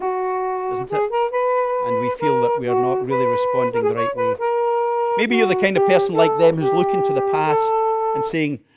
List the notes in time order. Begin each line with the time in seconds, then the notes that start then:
0.00 F#4
0.89 G#4
1.09 A#4
1.30 B4
2.19 A#4
2.63 F#4
3.08 B4
3.73 A#4
3.82 G#4
3.94 C#5
4.14 B4
4.38 A#4
5.26 F#4
5.71 G4
6.11 A4
6.58 G4
7.45 A4